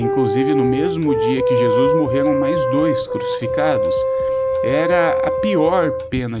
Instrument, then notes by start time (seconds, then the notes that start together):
horn
0.00 G4
1.04 A4
1.36 B4
2.04 C5
3.07 B4
3.41 C5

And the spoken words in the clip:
inclusive no mesmo dia que Jesus morreram mais dois crucificados, era a pior pena